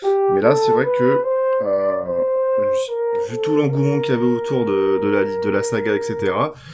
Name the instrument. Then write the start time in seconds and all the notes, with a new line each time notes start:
horn
0.02 G4
0.42 A4
0.82 B4
1.23 C5
1.64 D5
2.06 C5
2.88 A#4
3.29 A4
3.69 A#4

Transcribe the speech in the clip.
Mais là, c'est vrai que euh, vu tout l'engouement qu'il y avait autour de, la, de la saga, etc.,